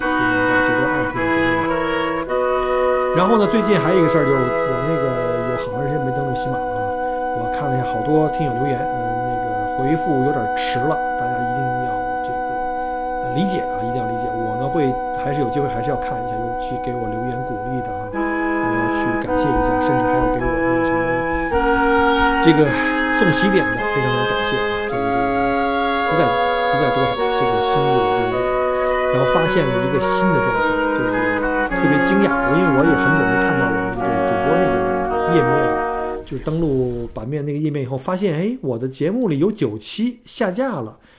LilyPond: <<
  \new Staff \with { instrumentName = "flute" } { \time 4/4 \tempo 4 = 53 b'4. cis''8 dis''4 e''4~ | e''4 fis''2.~ | fis''1~ | fis''1 |
gis''4 fis''4 gis''4 fis''4 | gis''2 f''2 | fis''4 dis''4 cis''4 b'4 | cis''4 ais'4 fis'2 | }
  \new Staff \with { instrumentName = "oboe" } { \time 4/4 fis'4 gis'8 ais'8 b'2~ | b'1~ | b'1~ | b'1~ |
b'2. ais'4 | gis'4 c''4 cis''2~ | cis''4. b'4 ais'4 gis'16 fis'16 | gis'8 f'8 fis'4 cis'4 dis'4 | }
  \new Staff \with { instrumentName = "clarinet" } { \time 4/4 dis'4 e'4 fis'4 gis'4~ | gis'4 dis'2.~ | dis'1~ | dis'1 |
e'4 dis'4 e'4 cis'4 | dis'4 gis'2. | fis'2. dis'4 | cis'2 ais2 | }
  \new Staff \with { instrumentName = "bassoon" } { \time 4/4 b4 e4 b4 e4~ | e4 b2.~ | b1~ | b1 |
gis4 b4 e4 ais4 | c'4 gis4 cis'4 b4 | ais4 b4 fis4 gis4 | f8 cis8 fis4 fis,4 dis4 | }
>>